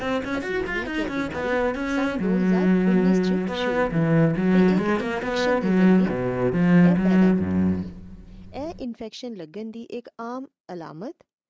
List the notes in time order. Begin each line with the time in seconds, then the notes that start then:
0.00 C4
0.24 C#4
0.42 F#4
0.66 F4
0.86 D#4
1.08 C#4
1.33 B3
1.75 C#4
2.19 F#3
3.47 B3
3.91 E3
4.36 F#3
4.78 G#3
5.00 A#3
5.22 B3
5.62 F#3
6.09 B2
6.52 F3
6.96 F#3
7.39 F#2